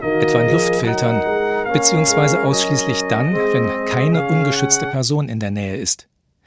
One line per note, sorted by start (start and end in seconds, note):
0.00 0.43 D#3
0.00 0.82 A#3
0.00 0.42 F#4
0.00 0.83 D#5
0.42 0.83 F3
0.42 0.83 G#4
0.83 1.24 F#3
0.83 1.67 D#4
0.83 3.31 A#4
0.83 1.65 F#5
1.25 1.65 G#3
1.65 2.06 A#3
1.65 3.30 C#4
1.65 2.47 F5
2.07 2.48 G#3
2.48 3.30 F#3
2.48 4.13 D#5
3.30 4.12 G#3
3.30 4.12 C4
3.30 4.95 G#4
4.12 4.94 C#3
4.12 4.95 C#4
4.12 4.54 F5
4.54 4.95 F#5